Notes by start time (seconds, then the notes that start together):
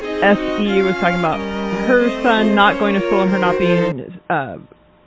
0.00 C4 D#4 G#4 D#5
0.36 F#4
0.63 C#4 F4 F5
1.28 G3 A#4 D#5
1.95 A3 C4 C5
2.61 A#3 C#4 C#5
2.95 F4 A#4
3.28 D#3 F#4 C5
3.59 F3 F4 A4
3.76 D#4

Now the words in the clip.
SE was talking about her son not going to school and her not being uh,